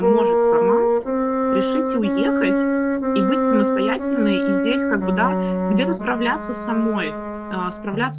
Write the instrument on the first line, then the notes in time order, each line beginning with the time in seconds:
bassoon
0.00 A#3
1.04 C4
2.01 C#4
3.00 C4
3.97 C#4
5.00 F#3
5.98 G#3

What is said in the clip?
может сама решить и уехать, и быть самостоятельной, и здесь как бы, да, где-то справляться самой, а, справляться,